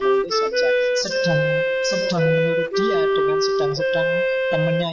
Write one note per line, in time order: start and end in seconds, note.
0.00 0.26 G4
0.29 0.51 A4
0.51 1.05 B4
1.08 2.16 C5
2.16 2.70 B4
2.71 3.76 G4
3.76 4.84 C5